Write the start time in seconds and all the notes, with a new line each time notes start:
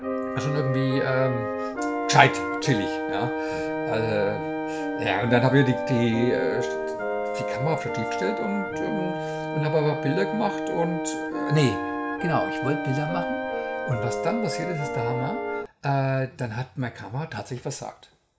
0.00 C4 G4 C5 D#5
0.89 G#4
1.74 D4 F4 A#4 F5
2.63 D#4 G5
3.50 D#3
4.36 D#4
4.78 D4
5.20 C4 D4 D5
5.64 B3
6.11 C4 D#4 G4
6.53 A#3
6.97 G#3 C5 F5
7.82 A#3 D4 A#4
8.70 D#3 D#4 G5
10.46 D#4
11.31 D4 F4 G#5
12.18 D#4 G5
12.61 D4
13.07 C4 C5
13.49 A#3
13.92 G#3 F5
14.77 A#3 D4 A#4
15.23 G#4